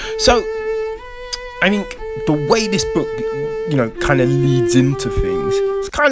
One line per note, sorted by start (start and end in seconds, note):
0.02 0.98 A4
0.98 1.96 B4
1.98 3.94 A4
3.95 4.90 F4
4.90 5.89 G4